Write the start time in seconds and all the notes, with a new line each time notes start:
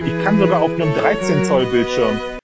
0.00 E3 E4 G#4 B4
0.77 A3 A4 C#5
1.17 F#3 F#4 A#4
1.58 B3 B4 D#5